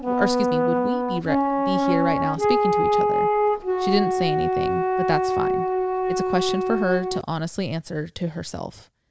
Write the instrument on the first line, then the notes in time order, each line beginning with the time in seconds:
saxophone
0.00 B3
1.22 C#4
2.36 G#4
3.61 F#4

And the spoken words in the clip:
Or excuse me, would we be re- be here right now speaking to each other? She didn't say anything, but that's fine. It's a question for her to honestly answer to herself